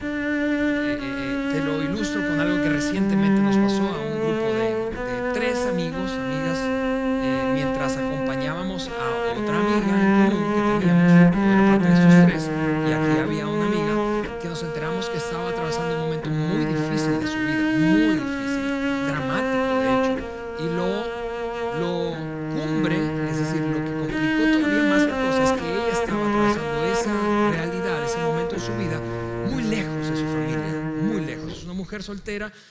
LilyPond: \new Staff \with { instrumentName = "cello" } { \time 4/4 \tempo 4 = 61 d'4 cis'4 d'4 g4 | a4 b4 c'2~ | c'4 ais8 gis8 g8 gis8 f8 g8 | f8 dis4 gis4 ais4.~ |
ais8 dis4 dis'4 cis'4 c'8~ | c'8 ais2 dis4.~ | dis8 dis'8 d'8 c'8 ais8 gis8 ais8 gis8 | ais4 ais,4 dis2 | }